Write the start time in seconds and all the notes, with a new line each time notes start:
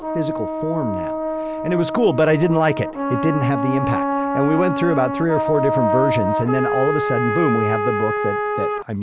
0.00 D#4
2.94 C#4
5.27 D#4
6.46 G#4